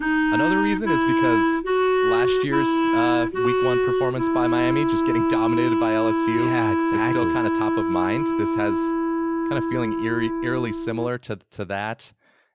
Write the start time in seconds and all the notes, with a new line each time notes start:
0.00 D#4
0.83 E4
1.63 F#4
2.49 E4
3.31 F#4
4.14 E4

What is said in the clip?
Another reason is because last year's uh, Week One performance by Miami, just getting dominated by LSU, Yeah, exactly. is still kind of top of mind. This has kind of feeling eerie, eerily similar to to that.